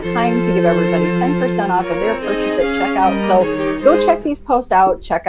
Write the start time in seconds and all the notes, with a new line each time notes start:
0.00 F3 F4 A4 C5
1.80 A#3 A#4 C#5
2.00 C4
2.21 D#4 G#4 D#5
2.59 C#4 F5
3.00 G3 A#4 D#5
3.21 A#3
3.39 D#3 D#4 G#4 C#5
3.57 G4
3.80 G#3 G#4 C5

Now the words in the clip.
kind to give everybody 10% off of their purchase at checkout. So go check these posts out. Check